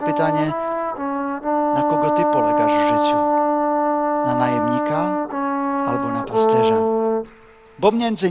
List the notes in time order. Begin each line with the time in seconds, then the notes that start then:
0.00 D4
0.46 E4
0.96 C#4
1.42 D4
5.30 C#4
6.28 A3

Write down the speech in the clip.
pytanie, na kogo Ty polegasz w życiu? Na najemnika albo na pasterza? Bo między